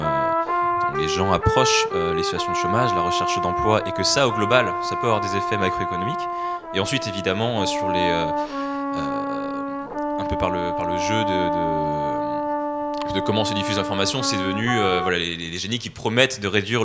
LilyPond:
\new Staff \with { instrumentName = "trombone" } { \time 4/4 \tempo 4 = 127 e'4 f'4 g'4 a'4 | g'4 f'2. | e'4 f'2.~ | f'2 e'2 |
d'2 cis'2~ | cis'4 d'2.~ | d'1~ | d'2 cis'4 fis'4 | }